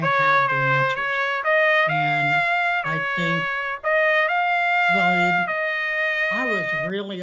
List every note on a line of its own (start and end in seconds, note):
0.02 0.48 C#5
0.48 0.95 C5
0.95 1.43 C#5
1.44 1.88 D#5
1.88 2.83 F5
2.83 3.79 C#5
3.83 4.28 D#5
4.28 5.47 F5
5.47 6.90 D#5